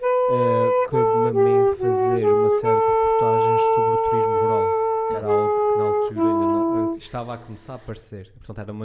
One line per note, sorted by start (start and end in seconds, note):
0.00 0.87 B4
0.91 1.30 A4
1.30 1.74 G4
1.76 2.19 F#4
2.19 2.61 G#4
2.61 5.22 A4
5.23 6.09 G#4
6.12 6.99 E4